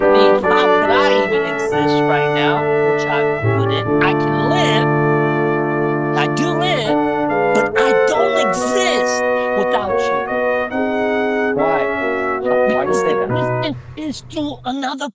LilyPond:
<<
  \new Staff \with { instrumentName = "trumpet" } { \time 4/4 \tempo 4 = 140 g'4 d''4 e''2 | fis''2 e''2~ | e''8 d''2.~ d''8~ | d''1 |
fis''4 f''4 fis''4 e''4 | dis''2. cis''4 | dis''4 fis''2 e''4~ | e''4 dis''4 cis''4 b'4 | }
  \new Staff \with { instrumentName = "horn" } { \time 4/4 d'4 a'4 b'4 a'4~ | a'1 | g'4 f'2.~ | f'1 |
a'4 b'4 c''4 cis''4 | b'2. cis''4 | b'4 gis'2. | fis'1 | }
  \new Staff \with { instrumentName = "trombone" } { \time 4/4 b4 d'2 cis'4 | d'1 | cis'4 a2.~ | a1 |
d'2 a'4 g'8 fis'8~ | fis'1~ | fis'4 dis'2 cis'4~ | cis'4 b4 ais4 dis'4 | }
  \new Staff \with { instrumentName = "tuba" } { \time 4/4 g4 fis4 g4 a4 | d2 a2 | a,4 d2.~ | d1 |
d'4 gis4 a4 ais4 | b2. ais4 | b4 c'2 cis'4 | ais4 b4 fis4 b,4 | }
>>